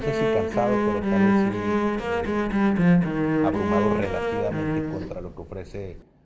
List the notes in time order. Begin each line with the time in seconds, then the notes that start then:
0.00 A3
0.53 G#3
1.02 G3
1.52 G#3
1.99 A#3
2.25 G#3
2.51 G3
2.77 F3
3.04 D#3
3.52 G#3
4.03 A#3
4.51 D#3